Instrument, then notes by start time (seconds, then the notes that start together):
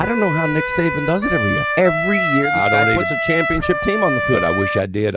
trumpet
0.02 B4
1.21 D5
1.84 E5
2.43 F5
2.98 E5
3.61 D5